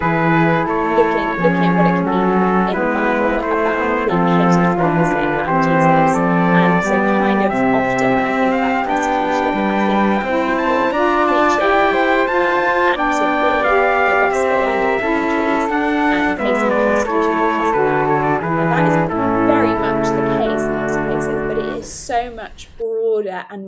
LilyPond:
<<
  \new Staff \with { instrumentName = "trumpet" } { \time 4/4 \tempo 4 = 88 b'4 cis''2 a'4 | b'4 c''4 a'4 b'4 | c''4 d''2 e''4~ | e''8 f''8 g''2~ g''8 a''8 |
ais''8 a''8 g''4 a''4 g''4 | f''4 e''2 fis''4 | e''8 d''8 cis''4 b'8 cis''16 d''16 b'4 | a'2 fis'2 | }
  \new Staff \with { instrumentName = "flute" } { \time 4/4 gis'4 a'4 gis'4 fis'4 | e'2 f'2 | g'4 a'4 g'2~ | g'2 b'4 c''4 |
d''4. c''4. d''4~ | d''4 c''8 ais'8 a'2 | b'4 a'2 gis'4 | e'2 d'2 | }
  \new Staff \with { instrumentName = "saxophone" } { \time 4/4 e'2 cis'2 | b4 a8 b8 c'4 d'4 | c'2 b4 c'4~ | c'4 d'2 e'4 |
f'4 g'4 f'4 d'4 | g'2 e'4 d'4 | b4 e'4 fis'4 e'8 d'8 | cis'4 a2. | }
  \new Staff \with { instrumentName = "cello" } { \time 4/4 e4 a4 f4 fis4 | gis4 a4 f4 e8 d8 | e4 f4 g4 c4 | c'4 b4 g4 c'4 |
d'4 e'4 f'4 b4~ | b4 c'4 cis'4 d'4 | gis4 a4 d4 e4 | a,4 cis4 d2 | }
>>